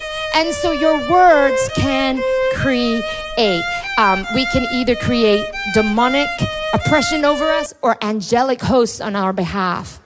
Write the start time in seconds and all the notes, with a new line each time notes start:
0.00 D#5
0.42 D5
1.30 C5
1.68 D#5
2.16 C5
2.56 D#5
3.43 F5
3.82 G5
4.23 F5
4.91 D#5
5.52 G5
5.97 F5
6.38 D#5
6.80 F5
7.24 D5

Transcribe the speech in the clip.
And so your words can create. Um, we can either create demonic oppression over us or angelic hosts on our behalf